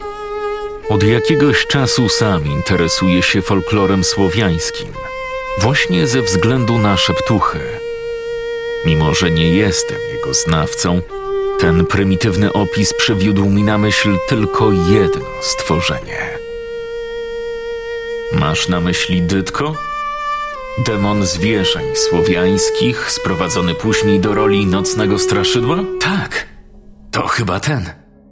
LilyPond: \new Staff \with { instrumentName = "viola" } { \time 4/4 \tempo 4 = 73 gis'4 a'4 ais'4 c''4 | ais'2 c''4 ais'4 | c''4 ais'2.~ | ais'4. g'4 ais'4.~ |
ais'8 c''4 g'4 c''4 ais'8~ | ais'1 | d''4 c''4 ais'8 a'4. | b'4 a'8 g'8 fis'2 | }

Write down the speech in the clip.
Od jakiegoś czasu sam interesuję się folklorem słowiańskim, właśnie ze względu na szeptuchy. Mimo, że nie jestem jego znawcą, ten prymitywny opis przywiódł mi na myśl tylko jedno stworzenie. Masz na myśli Dytko? Demon zwierzeń słowiańskich, sprowadzony później do roli nocnego straszydła? Tak, to chyba ten.